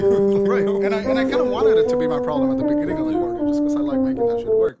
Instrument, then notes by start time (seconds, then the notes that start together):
tuba
0.00 G3
1.04 C4
1.31 B3
1.58 A3
1.85 B3
2.33 C4
2.60 D4
2.89 D#4
3.13 F4
3.38 D4
3.89 C4
4.17 A#3
4.45 A3